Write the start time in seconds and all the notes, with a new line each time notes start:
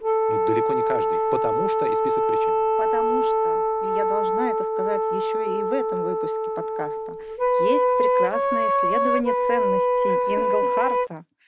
0.00 A4
7.37 B4
8.29 C#5
9.23 B4